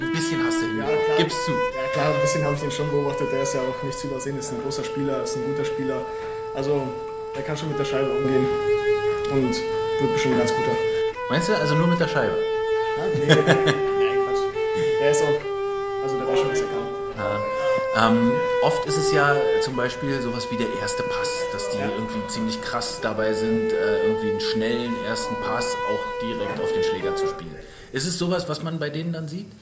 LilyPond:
\new Staff \with { instrumentName = "violin" } { \time 4/4 \tempo 4 = 70 e'4 a'8 b'8 c''4 b'4~ | b'4 a'2.~ | a'4 gis'2 a'4~ | a'4 b'4 a'4. g'8~ |
g'4 a'4 g'2 | c''4 b'4 g'8 a'8 b'4~ | b'2. a'4~ | a'4 b'2 a'8 g'8 | }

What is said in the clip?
Ein bisschen hast du hingeguckt, gibst zu. Ja, klar, ein bisschen habe ich den schon beobachtet. Der ist ja auch nicht zu übersehen, ist ein großer Spieler, ist ein guter Spieler. Also, er kann schon mit der Scheibe umgehen und wird bestimmt ein ganz guter. Meinst du also nur mit der Scheibe? Ja, nee, nein, Quatsch. Der ist auch, also der weiß schon, was er kann. Ähm, oft ist es ja zum Beispiel sowas wie der erste Pass, dass die irgendwie ziemlich krass dabei sind, äh, irgendwie einen schnellen ersten Pass auch direkt auf den Schläger zu spielen. Ist es sowas, was man bei denen dann sieht?